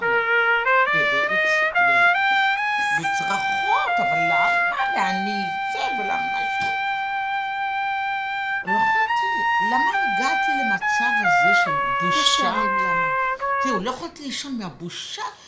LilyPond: \new Staff \with { instrumentName = "trumpet" } { \time 4/4 \tempo 4 = 139 ais'4. c''8 d''4 dis''4 | f''4 g''4 gis''4 g''4~ | g''4 f''2 g''4~ | g''1~ |
g''1 | a''4 ais''2 g''4~ | g''4 gis''4 f''4 cis''4~ | cis''4 c''2 cis''4 | }